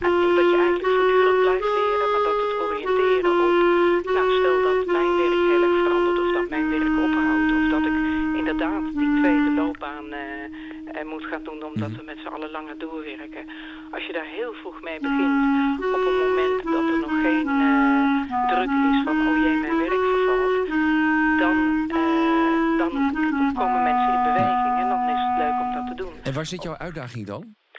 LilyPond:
\new Staff \with { instrumentName = "clarinet" } { \time 4/4 \tempo 4 = 74 f'4 fis'4 gis'4. fis'8 | f'4 fis'4 f'2 | dis'2. d'4 | dis'1~ |
dis'2~ dis'8 cis'4 fis'8~ | fis'8 e'8 dis'8 cis'4 b8 cis'8 dis'8~ | dis'16 e'16 fis'4 dis'4. e'4~ | e'16 cis'16 dis'16 cis'16 b2. | }